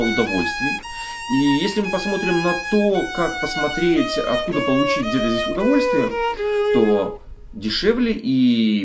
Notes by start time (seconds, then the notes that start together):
0.00 F#5
0.26 G#5
0.83 A#5
1.83 G#5
2.94 F#5
3.96 D#5
4.52 C#5
5.02 D#5
5.59 B4
6.10 A#4
6.36 G#4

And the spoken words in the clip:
удовольствий. И если мы посмотрим на то, как посмотреть, откуда получить где-то здесь удовольствие, то дешевле и